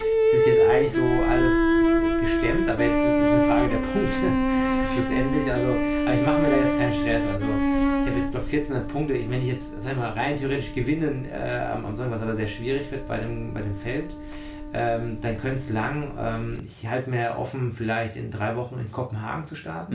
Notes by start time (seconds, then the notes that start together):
0.00 A4
0.93 E4
2.77 D4
3.68 C4
5.54 D4
7.38 C#4
8.31 D4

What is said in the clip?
es ist jetzt eigentlich so alles äh, gestemmt, aber jetzt ist, ist eine Frage der Punkte schlussendlich. Also, aber ich mache mir da jetzt keinen Stress. Also ich habe jetzt glaube 1400 Punkte. Ich, wenn ich jetzt sag mal, rein theoretisch gewinne äh, am, am Sonntag, was aber sehr schwierig wird bei dem, bei dem Feld, ähm, dann könnte es lang. Ähm, ich halte mir offen, vielleicht in drei Wochen in Kopenhagen zu starten.